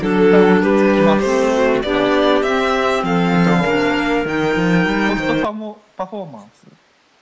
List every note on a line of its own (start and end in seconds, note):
0.00 0.62 F#3
0.00 1.21 D4
0.00 0.61 A4
0.00 0.62 A4
0.61 1.22 G3
0.61 1.52 G4
0.61 1.19 B4
1.19 1.83 A3
1.19 1.84 C4
1.19 1.79 C5
1.52 1.83 F#4
1.82 2.42 B3
1.82 2.45 D4
1.82 3.05 G4
1.82 2.42 D5
2.42 3.03 C4
2.42 3.66 C4
2.42 3.03 E5
3.03 3.63 F3
3.03 3.61 A4
3.03 4.26 F5
3.61 4.25 A#3
3.61 4.26 D4
3.61 5.12 A#4
4.25 4.55 D#3
4.25 5.45 D#4
4.25 5.45 G5
4.56 4.85 F3
4.85 5.16 G3
5.16 5.45 D#3
5.16 5.45 C5